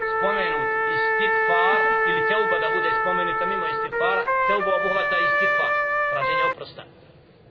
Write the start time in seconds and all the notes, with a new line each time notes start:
0.00 A4
3.91 A#4
4.26 C5
4.59 D5
6.20 C5